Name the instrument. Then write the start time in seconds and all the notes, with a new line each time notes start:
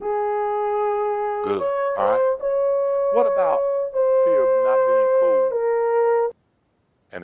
horn
0.00 G#4
1.58 C#5
1.99 C5
2.40 C#5
3.93 C5
5.51 A#4